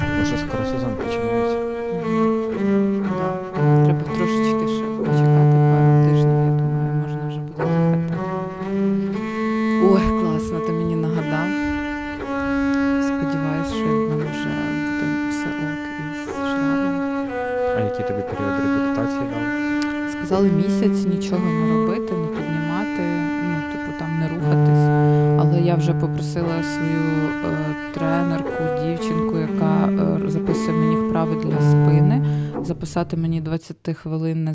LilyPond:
\new Staff \with { instrumentName = "double bass" } { \time 4/4 \tempo 4 = 59 d'8 c'8 ais4 a8 g8 fis8 d8 | a4 d2~ d8 e8 | fis8 g8 a2 d'4 | cis'4. a8 d'2 |
cis'4 b4 cis'4 d'4 | g4 a4 d'2 | d2 d'4. cis'8 | b8 a8 g4 a4 d4 | }